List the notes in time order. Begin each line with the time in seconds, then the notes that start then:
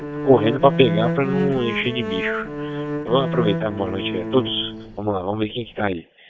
0.00 D3
0.59 E3
1.21 F#3
1.53 G#3
1.84 A3
2.45 D3
3.08 E3
3.67 A2